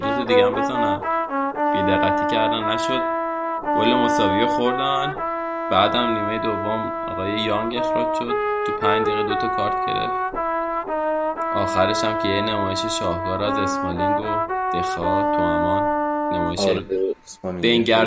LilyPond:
\new Staff \with { instrumentName = "trombone" } { \time 4/4 \tempo 4 = 116 cis'8 b8 cis'8 d'8 e'8 cis'8 d'4~ | d'4 e'2 d'4~ | d'4 fis'4 e'2~ | e'2. dis'4 |
gis'4 a'8 gis'8 fis'2 | e'4 dis'4 e'2~ | e'2 cis'4 d'8 e'8 | fis'4 d'2. | }